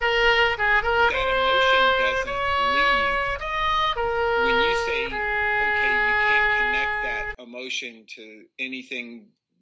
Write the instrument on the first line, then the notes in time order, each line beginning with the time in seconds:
oboe
0.00 A#4
0.57 G#4
0.82 A#4
1.12 C5
2.26 C#5
3.39 D#5
3.96 A#4
5.11 G#4